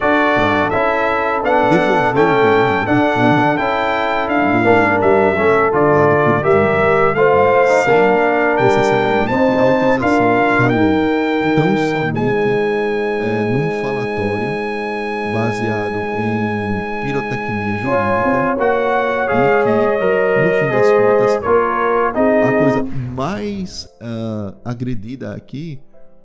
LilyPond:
<<
  \new Staff \with { instrumentName = "trumpet" } { \time 4/4 \tempo 4 = 84 d''4 e''4 fis''4 g''4 | fis''4 g''4 f''4 e''4 | d''4 e''4 f''2 | g''4 a''4 f''4 g''4~ |
g''4 gis''2.~ | gis''1~ | gis''2 fis''4 f''8 dis''8~ | dis''2 cis''4 dis''4 | }
  \new Staff \with { instrumentName = "horn" } { \time 4/4 a'1~ | a'2~ a'8 ais'4 a'8~ | a'4 ais'4 c''4 ais'4~ | ais'4 c''4 ais'2~ |
ais'4 c''2.~ | c''1~ | c''4 cis''2.~ | cis''4 c''4 ais'4 gis'4 | }
  \new Staff \with { instrumentName = "trombone" } { \time 4/4 fis'4 e'4 d'4 cis'4 | d'4 e'4. d'4 cis'8 | f'4 g'4 f'8. dis'16 d'4~ | d'4 dis'4 f'4 dis'4~ |
dis'1~ | dis'1~ | dis'4 f'4 fis'4 gis'4 | ais'4 gis'4 f'4 dis'4 | }
  \new Staff \with { instrumentName = "tuba" } { \time 4/4 d'4 cis'4 b4 a4 | d'4 cis'4 d'8 ais8 g8 a8 | d4 g4 a4 ais4 | g4 c'4 d'4 dis'4 |
dis4 gis2.~ | gis1~ | gis4 cis'8 c'8 ais4 gis4 | fis4 gis4 ais4 c'4 | }
>>